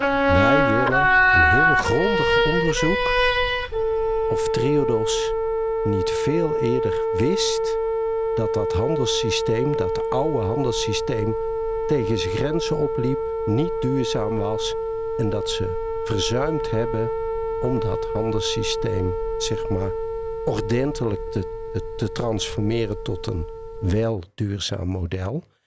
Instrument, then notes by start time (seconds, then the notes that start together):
oboe
0.00 C#4
0.90 F#4
1.83 A#4
2.75 B4
3.72 A4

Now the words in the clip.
Wij willen een heel grondig onderzoek of Triodos niet veel eerder wist dat dat handelssysteem, dat oude handelssysteem, tegen zijn grenzen opliep, niet duurzaam was en dat ze verzuimd hebben om dat handelssysteem, zeg maar, ordentelijk te, te transformeren tot een wel duurzaam model.